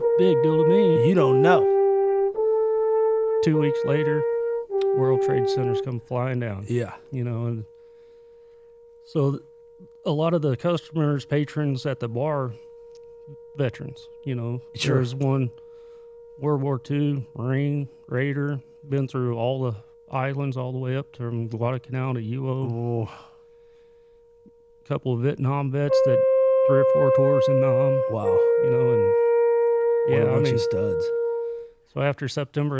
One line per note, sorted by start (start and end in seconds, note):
0.00 1.16 A#4
1.16 2.33 G4
2.34 3.52 A4
3.52 4.69 A#4
4.69 5.87 G4
5.87 25.87 A#4
25.88 28.23 C5
28.23 31.76 A#4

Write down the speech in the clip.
big deal to me." You don't know. Two weeks later, World Trade Centers come flying down. Yeah. You know, and so a lot of the customers, patrons at the bar, veterans. You know, Sure. there's one World War II Marine Raider, been through all the islands all the way up from Guadalcanal to Iwo. Oh, A couple of Vietnam vets that three or four tours in Nam. wow. You know, and What a Yeah, I bunch mean- of studs. so after September